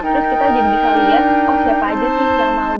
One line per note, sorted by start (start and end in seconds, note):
0.00 0.91 D#4
0.00 2.77 D#4
0.00 1.86 A#4
0.00 1.86 G5
0.91 1.84 D4
1.85 2.77 C4
1.85 2.77 C5
1.85 2.77 A5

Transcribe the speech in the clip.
Terus kita jadi bisa lihat, oh siapa aja sih yang mau